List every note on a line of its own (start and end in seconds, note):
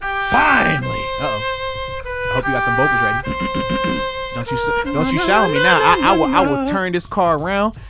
0.01 0.81 G4
0.81 2.03 C5
2.05 2.42 B4
2.42 3.23 G4
3.23 4.44 C5
4.46 4.85 A#4
4.85 6.47 C5